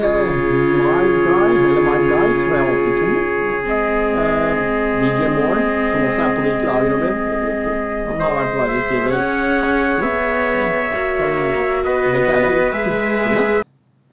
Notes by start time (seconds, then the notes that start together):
0.00 C#3 F4 G#4 C#5
3.63 G#3 C4 D#5
8.19 G#4 C5
8.67 E5
9.08 C#4 C#5 F#5
9.99 B3 E5
10.92 A#3 F#4
11.84 B3 B4 D#5
12.71 G#3 G#4 E5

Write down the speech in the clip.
uh, My Guy, eller My Guys, for jeg valgte to. Ja, Uh, DJ Moore, som også er på ditt lag, Robin. helt riktig. Han har vært wide receiver 18, Mm. som helt ærlig er litt skuffende.